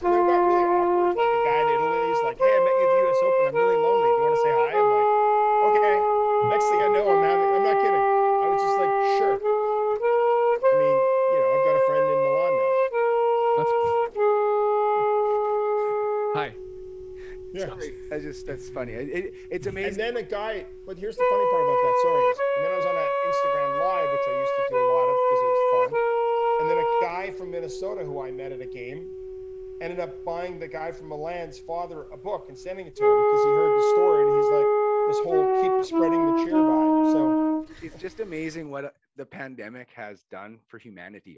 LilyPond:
\new Staff \with { instrumentName = "saxophone" } { \time 4/4 \tempo 4 = 51 f'4 ais'4 c''4 ais'4 | gis'2 g'2 | gis'8 ais'8 c''2 ais'4 | gis'2 fis'2~ |
fis'2 b'4 cis''4~ | cis''4 b'4 ais'4 fis'4~ | fis'1 | gis'2 fis'8 e'8 dis'4 | }